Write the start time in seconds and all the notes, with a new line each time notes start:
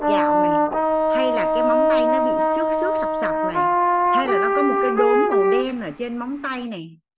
0.00 D4
0.73 D#4
3.54 F4
4.27 G4
4.96 G#4
5.30 G4